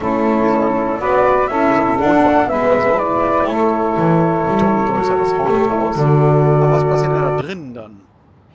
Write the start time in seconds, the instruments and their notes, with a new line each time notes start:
0.00 double bass A3, horn C#4, saxophone E4, flute A4
0.99 double bass B3, horn F#4, saxophone B4, flute D5
1.47 double bass C#4, horn E4, saxophone A4, flute E5
1.98 horn D4, double bass D4, flute F#5
2.46 double bass G#3, horn B3, saxophone B4, flute E5
2.97 horn E4, flute D5
3.47 double bass A3, saxophone A4, flute C#5
3.96 double bass E3
4.47 double bass G3
4.95 double bass F#3, horn F#4
5.44 double bass A3, horn G4
5.70 horn E4
5.95 double bass D3, horn F#4, flute D5